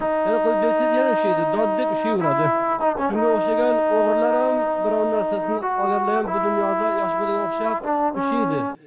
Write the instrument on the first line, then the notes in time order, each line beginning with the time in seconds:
trombone
0.00 D#4
2.20 E4
2.80 D#4
2.97 C#4
3.13 D#4
5.61 F#4
6.26 E4
7.83 D4
8.13 C#4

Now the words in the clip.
Yana qo'yib bersangiz yana ushlaydi dod deb ushlayveradi shunga o'xshagan o'g'rilar ham birov narsasini olganlar ham bu dunyoda yosh bolaga o'xshab ushlaydi